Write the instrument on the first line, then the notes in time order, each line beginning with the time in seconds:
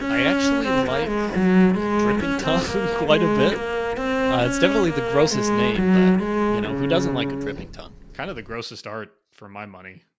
cello
0.00 C#4
0.64 C4
0.86 A#3
1.06 G#3
1.35 F#3
1.75 G#3
2.20 C#4
2.43 C4
2.65 A#3
3.08 G#3
3.54 A#3
3.97 C4
4.42 C#4
4.87 A#3
5.31 G#3
5.77 F#3
6.19 G#3
6.66 C#3